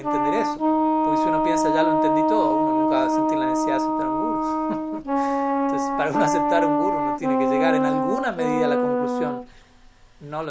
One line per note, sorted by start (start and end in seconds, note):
0.00 0.55 D4
0.55 5.00 D#4
5.01 6.09 C#4
6.09 7.18 D4
7.18 8.29 C4
8.34 9.45 B3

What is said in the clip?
entender eso. Porque si uno piensa ya lo entendí todo, uno nunca va a sentir la necesidad de aceptar a un guru. Entonces, para uno aceptar un guru, uno tiene que llegar en alguna medida a la conclusión, no lo